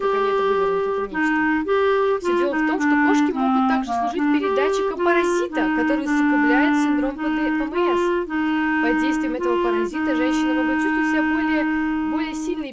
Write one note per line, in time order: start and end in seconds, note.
0.00 1.10 G4
1.11 1.65 D#4
1.65 2.20 G4
2.21 2.49 F4
2.49 2.76 D#4
2.76 3.32 D4
3.32 3.85 C4
3.85 4.12 A#3
4.15 4.40 D4
4.40 4.95 G4
4.95 5.48 F4
5.48 6.03 D#4
6.03 7.13 D4
7.14 7.69 D#4
7.71 8.26 F4
8.26 9.36 D#4
9.36 9.90 F4
9.90 12.65 D#4